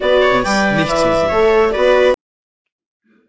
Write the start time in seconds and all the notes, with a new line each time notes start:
0.00 B3 F#4 B4 D5
0.21 C#5
0.42 G3 B4 D5 G5
0.86 E3 E5
1.28 A3 A4 C#5
1.71 B3 F#4 B4 D5